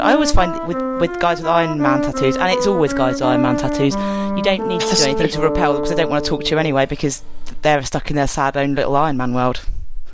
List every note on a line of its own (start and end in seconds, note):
0.00 0.34 D4
0.34 0.70 E4
0.70 1.05 C4
1.05 1.40 F4
1.41 1.76 E4
1.77 2.12 D4
2.12 2.47 C4
2.48 2.83 B3
2.83 3.19 C#4
3.19 3.89 D4
3.89 4.56 G3
4.56 5.27 A3
5.31 6.72 D3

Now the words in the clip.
I always find that with with guys with Iron Man tattoos, and it's always guys with Iron Man tattoos. You don't need to do anything to repel them because they don't want to talk to you anyway because they're stuck in their sad own little Iron Man world.